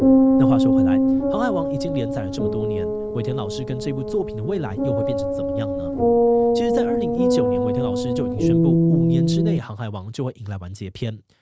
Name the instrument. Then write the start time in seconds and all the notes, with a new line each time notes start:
tuba
0.00 C4
1.18 C#4
2.37 G#3
4.76 C#4
5.98 A#3
7.17 B3
8.39 E3